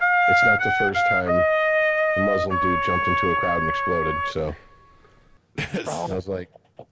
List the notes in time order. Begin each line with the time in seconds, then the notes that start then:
0.00 F5
0.59 F#5
0.93 F5
1.26 D#5
2.49 C#5